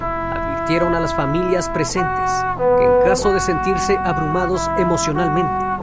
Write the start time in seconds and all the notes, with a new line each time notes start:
0.00 E4
1.95 F#4
2.57 B3
3.23 F#4
4.52 E4
5.14 F#4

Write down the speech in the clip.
Advirtieron a las familias presentes que en caso de sentirse abrumados emocionalmente,